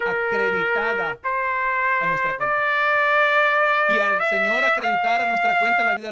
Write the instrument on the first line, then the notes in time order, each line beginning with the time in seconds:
trumpet
0.00 A#4
1.23 C5
2.39 D5
4.19 E5
4.82 F5